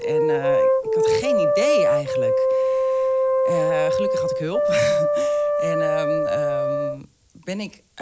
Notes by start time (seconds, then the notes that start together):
0.00 A#4
0.41 C5
0.83 A4
1.22 D5
2.05 C5
4.51 D5